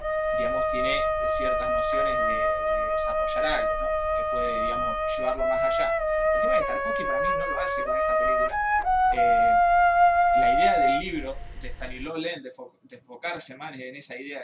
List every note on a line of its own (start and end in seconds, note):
0.00 5.36 D#5
5.36 5.99 E5
5.99 6.60 D#5
6.60 7.85 C#5
7.85 8.48 D#5
8.50 8.82 G#5
8.83 9.15 F#5
9.15 11.04 F5